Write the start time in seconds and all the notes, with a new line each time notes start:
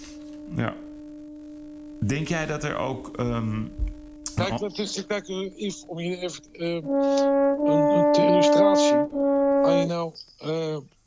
0.00 D4
6.82 C#4
7.57 D4
9.12 C#4